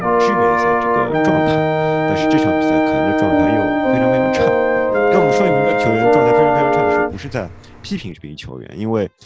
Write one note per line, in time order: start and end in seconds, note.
0.00 1.10 A#3
0.00 1.09 F4
0.00 3.82 A#4
0.00 1.09 D5
1.09 2.18 D#3
1.09 6.00 D#4
1.09 4.93 G5
2.18 3.27 D#4
3.29 3.83 D4
3.82 4.36 C4
3.82 5.98 C5
4.36 4.90 A#3
4.90 6.00 G#3
4.90 7.11 F5
5.98 7.11 A#3
5.98 7.12 D4
5.98 6.53 A#4
6.57 7.11 G#4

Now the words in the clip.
支援一下这个状态，但是这场比赛凯恩的状态又非常非常差。啊当我们说一名球员状态非常非常差的时候，不是在批评这名球员，因为